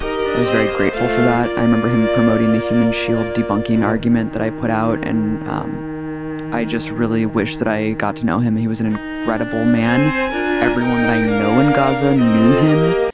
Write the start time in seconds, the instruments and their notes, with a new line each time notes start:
0.00 cello D#4, viola G4, violin A#4 D#5
0.24 cello D4
0.44 cello C4, violin C5
0.69 cello A#3
0.92 cello A3, viola F4, violin F5
1.39 cello A#3, violin A#4 D5
3.73 cello A#2
3.97 cello D#3, viola D#4, violin G5
8.91 cello D#4
9.35 cello D4
9.82 cello C4, violin C5 G#5
10.30 cello D4, viola F4, violin A#4
10.76 cello D#4, viola D#4, violin G5
11.24 cello A#3, viola D4, violin F5
12.16 cello C4, viola D#4, violin D#5
12.42 viola F4, violin A4
12.65 cello A#3, viola G4, violin A#4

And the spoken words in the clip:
I was very grateful for that. I remember him promoting the human shield debunking argument that I put out, and um, I just really wish that I got to know him. He was an incredible man. Everyone that I know in Gaza knew him.